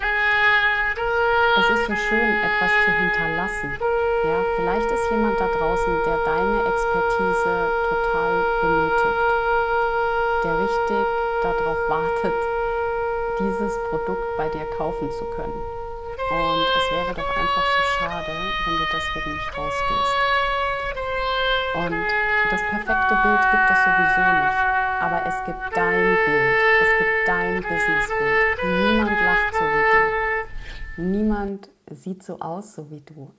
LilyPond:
\new Staff \with { instrumentName = "oboe" } { \time 4/4 \tempo 4 = 63 gis'4 ais'4 gis'2 | ais'1~ | ais'1~ | ais'1~ |
ais'4 c''4 cis''4 dis''4~ | dis''8 cis''4. c''4 gis'4 | fis'2. a'4~ | a'4 gis'8 a'8 b'8 gis'8 a'4 | }